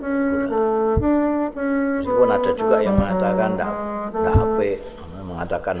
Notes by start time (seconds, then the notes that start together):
0.00 C#4
0.49 A3
0.99 D4
1.55 C#4
2.04 B3
2.57 A3
2.84 G3
3.07 F#3
3.60 G#3
4.13 A3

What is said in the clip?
kuburan. Meskipun ada juga yang mengatakan tidak tidak apik, mengatakan